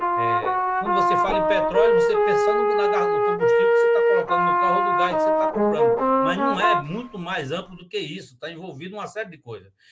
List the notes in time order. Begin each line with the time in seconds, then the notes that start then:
0.00 F4
0.45 F#4
0.86 F4
1.30 D#4
1.73 A#4
2.13 G#4
3.39 A#4
4.28 F4
5.11 D#4
5.55 G#3
5.75 A#3
5.99 C4
6.36 C#4
6.61 F4